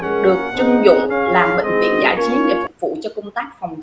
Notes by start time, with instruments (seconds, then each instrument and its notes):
0.00 tuba G#3, trombone C#4, horn A#4, trumpet F#5
0.26 tuba A#3
0.55 tuba C4, trombone D#4, horn G#4
1.07 tuba C#4, trombone C#4, trumpet F5
1.60 tuba G#3, trombone C4, trumpet D#5
1.86 horn F#4
2.14 tuba A#3, trombone C#4, horn F4, trumpet C#5